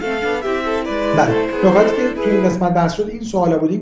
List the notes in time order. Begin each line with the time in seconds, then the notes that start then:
0.00 A3 C4 A4 F5
0.21 B3 D4
0.41 C4 E4 G4 E5
0.64 A4
0.84 G#3 B4 D5
1.26 A3 A4 C5
1.51 B3 G#4
1.72 C4 A4
1.94 D4
2.15 E4 G#4 B4